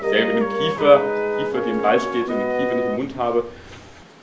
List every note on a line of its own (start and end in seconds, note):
0.00 0.75 G3
0.00 0.75 A#3
0.00 0.77 A#4
0.00 0.40 D#5
0.40 0.78 C#5
0.77 1.52 G#3
0.77 1.50 D#4
0.77 1.90 G#4
0.77 1.53 B4
1.50 2.25 A#3
1.50 2.25 C#4
1.50 2.27 C#5
1.90 3.02 F#4
2.25 3.00 B3
2.25 3.01 B3
2.25 3.02 D#5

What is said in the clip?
Selbe mit dem Kiefer, Kiefer, die im Ball steht und den Kiefer nicht im Mund habe,